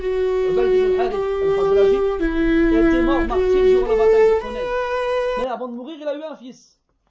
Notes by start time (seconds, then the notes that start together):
0.00 F#4
1.12 G4
2.19 E4
3.30 F#4
3.86 A4
4.40 B4